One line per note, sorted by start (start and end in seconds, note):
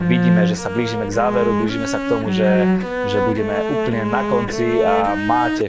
0.00 0.55 F3
0.56 1.12 A#3
1.13 1.68 G#3
1.68 2.25 C#4
2.25 2.81 F#3
2.82 3.36 B3
3.36 3.92 A3
3.92 4.48 G#3
4.51 5.05 A3
5.05 5.61 D#4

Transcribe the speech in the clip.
vidíme, že sa blížime k záveru, blížime sa k tomu, že, že budeme úplne na konci a máte